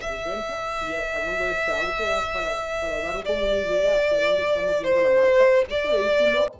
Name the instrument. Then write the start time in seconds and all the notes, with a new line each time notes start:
violin
0.00 E5
3.25 D5
4.83 C5
5.69 D5